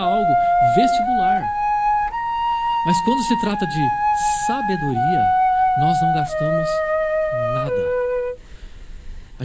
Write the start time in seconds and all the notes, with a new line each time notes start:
0.00 F5
1.04 F#5
1.40 G#5
2.10 A#5
3.51 G#5
4.91 F#5
6.27 D#5
7.66 B4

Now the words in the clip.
algo vestibular. Mas quando se trata de sabedoria, nós não gastamos nada. A